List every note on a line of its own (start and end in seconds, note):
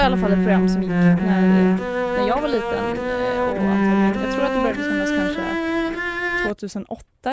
0.01 0.87 F#3
0.87 1.17 F3
1.19 1.77 F#3
1.77 2.37 B3
2.38 2.96 A#3
2.96 3.55 B3
3.57 4.14 G3
4.14 4.74 C4
4.75 5.33 D4
5.33 5.93 E4
5.94 6.50 F4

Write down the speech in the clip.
i alla fall ett program som gick när, när jag var liten eh, och antagligen, jag tror att det började sändas kanske 2008